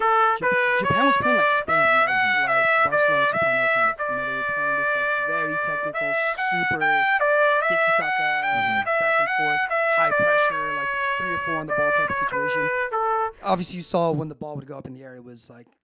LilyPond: \new Staff \with { instrumentName = "trumpet" } { \time 4/4 \tempo 4 = 144 a'4 b'4 cis''4 d''4 | e''4 fis''4 e''4 d''4 | e''4. d''2~ d''8~ | d''2~ d''16 e''4 fis''8.~ |
fis''16 g''4 d''4 e''4 fis''8.~ | fis''16 g''4 e''4 fis''4 e''8.~ | e''16 d''4 cis''2~ cis''8. | d''4 cis''8 b'4. a'4 | }